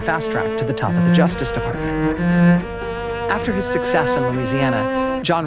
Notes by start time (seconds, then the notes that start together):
0.00 A3
0.87 F3
1.31 A#3
1.73 D#3
2.17 F3
2.60 A#3
3.47 B3
4.34 C4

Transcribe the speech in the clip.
fast track to the top of the Justice Department. After his success in Louisiana, John